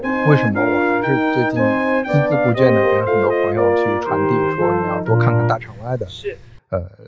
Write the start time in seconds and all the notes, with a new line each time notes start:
0.00 C4 D#4 C5 G#5
0.53 D4 F4 A#4 F5
1.02 D#4 G5
1.55 C4 C5 G#5
2.03 B3 D4 D5 G5
2.30 F5
2.53 C4 G4 C5 D#5
2.82 A#3
3.05 A3 F4 F5
3.29 D#5
3.54 A#3 A#4 D5
4.05 D#3 G4 C5
4.56 F3 F4 A4
4.82 D#4
5.05 A#2 D4 F4 A#4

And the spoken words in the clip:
为什么我还是最近。孜孜不倦地跟很多朋友去传递说，你要多看看大厂外的，是，呃，